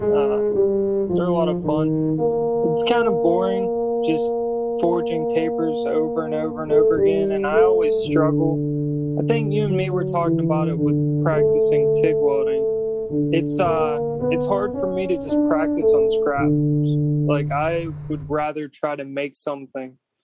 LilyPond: \new Staff \with { instrumentName = "tuba" } { \time 4/4 \tempo 4 = 110 gis4 g4 f4 dis4 | ais1~ | ais1~ | ais16 a8 g4 a4 d4~ d16~ |
d4.~ d16 fis4 e4 d16~ | d8. a2.~ a16 | d4 ais4 b4 cis'4 | d'4 a4 d2 | }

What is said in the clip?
Um, they're a lot of fun. It's kind of boring just forging tapers over and over and over again, and I always struggle. I think you and me were talking about it with practicing TIG welding. It's uh it's hard for me to just practice on scraps. Like I would rather try to make something